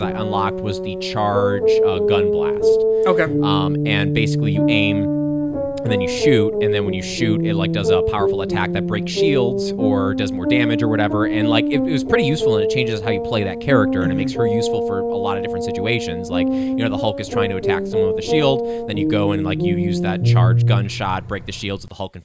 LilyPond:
\new Staff \with { instrumentName = "tuba" } { \time 4/4 \tempo 4 = 92 fis2 b8 a8 gis4 | a4 d2 d'4~ | d'8 cis'8 b8 a8 gis8 fis8 e4 | a8 g8 f4 g4 c'4 |
d'4 dis'8 d'8 c'8 ais8 a4 | ais4 c'4 ais2~ | ais4 c'4 cis'8 ais8 g8 a8 | ais4 dis4 f4 ais,4 | }